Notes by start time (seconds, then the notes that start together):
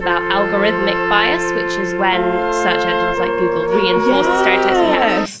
0.00 F3 F4 A4 C5
2.09 A3 C5 F5
3.14 A#3 C#5
3.69 F#4 A#4
4.20 C4 D#5
4.75 F4 A4
5.00 D#4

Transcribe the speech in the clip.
about algorithmic bias, which is when search engines like Google reinforce the stereotypes we have.